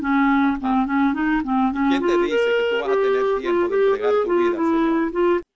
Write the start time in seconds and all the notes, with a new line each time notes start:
0.00 C#4
0.60 C4
0.85 C#4
1.13 D#4
1.43 C4
1.72 C#4
2.00 F4
2.28 A#4
2.85 G4
3.43 F4
3.69 G4
3.98 G#4
4.26 F4
4.54 E4
5.11 F4